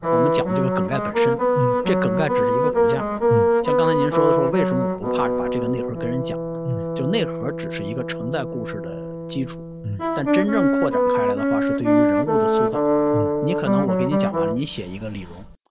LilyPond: \new Staff \with { instrumentName = "bassoon" } { \time 4/4 \tempo 4 = 132 e4 fis4 gis8 ais8 b4 | fis4 b4 ais8 gis8 ais4 | b4 e4 fis4 b,4~ | b,4 e2.~ |
e1~ | e2 e'8 d'8 cis'4 | b4 cis'4 d'4 a4 | d2 g8 fis8 g8 e8 | }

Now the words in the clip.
我们讲的这个梗概本身，嗯这梗概只是一个骨架。嗯，像刚才您说的说，为什么我不怕把这个内核跟人讲呢？嗯，就内核只是一个承载故事的基础。嗯，但真正扩展开来的话，是对于人物的塑造。嗯，你可能我给你讲完了，你写一个李荣，